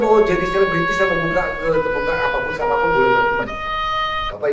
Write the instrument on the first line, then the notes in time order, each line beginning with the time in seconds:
oboe
0.00 C#5
1.72 B4
2.60 A#4
3.46 D#5